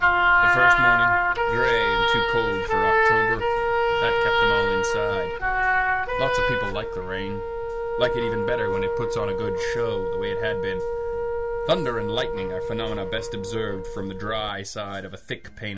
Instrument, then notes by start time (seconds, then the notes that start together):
oboe
0.00 F4
1.36 A#4
2.68 A4
3.40 A#4
5.39 F#4
6.07 B4
6.72 A#4